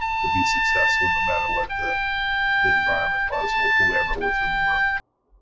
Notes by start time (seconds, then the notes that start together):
0.00 A5
1.69 G5
3.31 A5
4.20 G5